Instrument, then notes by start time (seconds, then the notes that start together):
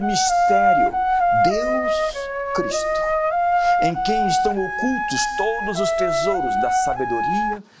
flute
0.00 F#5
0.29 F5
0.91 F#5
1.20 F5
1.50 D#5
2.13 C#5
2.71 D#5
3.30 F5
3.93 F#5
4.55 G#5
5.75 E5
6.33 F#5
6.95 G#5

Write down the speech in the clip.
mistério. Deus Cristo, em quem estão ocultos todos os tesouros da sabedoria